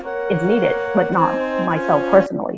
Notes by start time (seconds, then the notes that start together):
0.00 A#3 A#4 C#5 F#5
1.12 C4 D#4 C5 G#5
1.72 C#4 F4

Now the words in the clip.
is needed, but not myself personally.